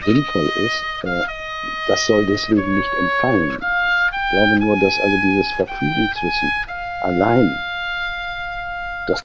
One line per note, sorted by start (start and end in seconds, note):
0.01 1.04 D#5
1.05 1.27 F5
1.27 2.55 D#5
2.56 3.59 C#5
3.61 4.12 F5
4.12 4.60 G5
4.60 5.62 G#5
5.67 6.15 G5
6.15 6.66 G#5
6.67 9.22 F5